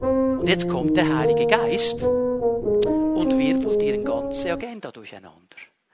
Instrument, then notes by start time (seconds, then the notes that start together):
tuba
0.01 C4
0.41 F3
0.80 D#3
1.18 A#3
2.01 B3
2.41 A#3
2.64 G#3
2.85 D#4
3.24 C4
3.63 G#3
4.03 C#4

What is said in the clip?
Und jetzt kommt der Heilige Geist und wirbelt ihre ganze Agenda durcheinander.